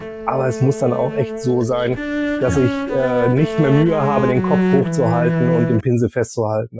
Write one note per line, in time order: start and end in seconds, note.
0.00 1.92 A3
1.96 2.42 D4
2.42 2.89 C#4
2.89 3.37 B3
3.39 3.87 A3
3.87 4.35 G#3
4.35 4.83 F#3
4.83 5.80 E3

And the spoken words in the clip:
Aber es muss dann auch echt so sein, dass Ja. ich äh, nicht mehr Mühe habe, den Kopf hochzuhalten und den Pinsel festzuhalten.